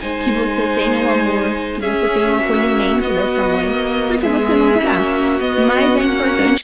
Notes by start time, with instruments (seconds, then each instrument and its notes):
0.00 cello G#3, viola D#4, violin C5 G#5
1.79 cello C#4, viola C#4, violin G#4 E5
2.39 cello A#3, violin F#4
3.00 cello B3, viola B3, violin D#5
3.59 cello A#3
4.22 cello G#3, violin G#4 E5
4.79 cello A#3, viola C#4, violin F#4
5.40 cello B3, viola B3, violin D#5
6.00 cello A#3, viola C#4, violin F#5